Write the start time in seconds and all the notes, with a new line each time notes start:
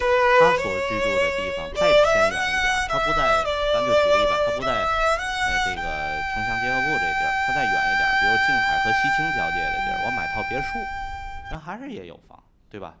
0.00 B4
0.57 C#5
1.75 D5
2.04 E5
2.31 F#5
2.88 E5
3.44 D5
4.61 E5
5.18 F#5
5.76 G5